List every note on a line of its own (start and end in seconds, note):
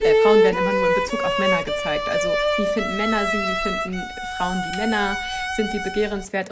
0.01 0.52 A4
0.52 1.07 B4
1.09 1.64 C#5
1.66 2.77 D5
2.77 3.88 E5
3.92 6.25 F#5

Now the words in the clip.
Äh, Frauen werden immer nur in Bezug auf Männer gezeigt. Also wie finden Männer sie, wie finden Frauen die Männer, sind sie begehrenswert